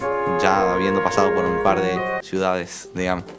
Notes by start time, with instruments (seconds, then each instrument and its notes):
0.00 tuba C#4, trombone F4, horn G#4, trumpet C#5
0.55 tuba A#3, horn A#4
1.14 tuba G#3
1.67 tuba F3, trombone F#4
1.93 tuba F#3, horn C5, trumpet D#5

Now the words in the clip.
ya habiendo pasado por un par de ciudades, digamos.